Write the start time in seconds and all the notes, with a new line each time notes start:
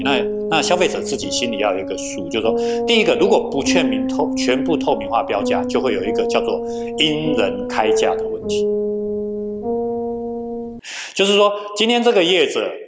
0.00 G#3
1.22 C#4
2.43 A#3
3.64 C4
4.83 C#4
5.39 B3
6.03 A#3
7.24 B3
7.81 A3
8.42 G#3
9.62 A#3